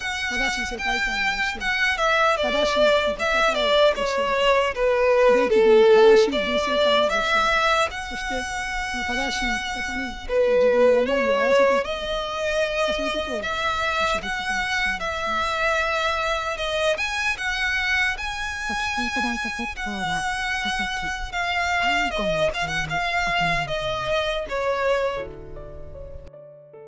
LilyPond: \new Staff \with { instrumentName = "violin" } { \time 4/4 \tempo 4 = 76 fis''4 g''4 fis''8 e''8 d''4 | e''8 d''8 cis''4 b'4 a'4 | d''4 e''4 fis''2~ | fis''4 b'4 cis''4 dis''4~ |
dis''4 e''4 fis''4 e''4~ | e''4 dis''8 gis''8 fis''4 gis''4~ | gis''4 fis''2 f''4 | dis''8 f''16 fis''16 f''4 dis''4 cis''4 | }